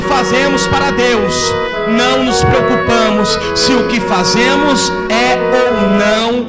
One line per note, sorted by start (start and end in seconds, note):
0.00 1.14 F#3
0.00 1.70 F#4
0.00 1.11 A#4
0.00 1.12 C#5
1.11 1.41 B3
1.11 2.25 B4
1.11 1.69 D#5
1.41 1.69 A#3
1.71 2.27 G#3
1.71 2.25 G#4
1.71 2.27 E5
2.25 2.83 A#3
2.25 3.09 F#4
2.25 3.10 C#5
2.25 2.54 F#5
2.54 2.82 E5
2.83 3.39 B3
2.83 3.40 D#5
3.12 3.26 G#4
3.12 3.97 B4
3.26 3.39 A4
3.39 3.96 E3
3.39 3.96 G#4
3.39 5.10 C#5
3.96 5.08 F#3
3.96 5.65 F#4
3.96 5.10 A#4
5.08 5.36 B3
5.08 6.21 B4
5.08 5.67 D#5
5.37 5.65 A#3
5.65 6.21 G#3
5.65 6.21 G#4
5.65 6.21 E5